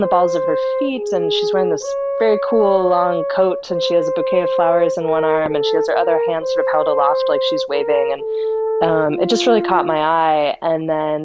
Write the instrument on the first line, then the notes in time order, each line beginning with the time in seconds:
horn
0.00 C5
0.94 G#4
1.81 C#5
3.68 C5
5.00 A#4
5.46 A4
5.90 A#4
6.39 C5
7.71 A#4
8.18 A4
9.07 F4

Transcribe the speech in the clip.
the balls of her feet, and she's wearing this very cool long coat, and she has a bouquet of flowers in one arm, and she has her other hand sort of held aloft like she's waving. And um, it just really caught my eye. And then